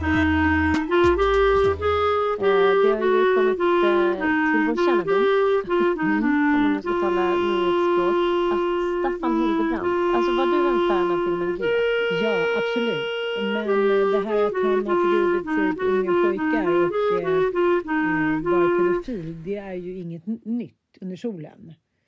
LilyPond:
\new Staff \with { instrumentName = "clarinet" } { \time 4/4 \tempo 4 = 101 dis'4. f'8 g'4 gis'4 | g'4 fis'4 f'4 dis'4 | f'8 g'4 f'8 dis'8 d'4 f'8~ | f'2.~ f'8 e'8~ |
e'8 f'2. ais'8~ | ais'2. g'4 | gis'8 fis'8 f'4 dis'8 fis'8 f'8 dis'8 | f'8 gis'8 fis'8 f'8 dis'4 f'4 | }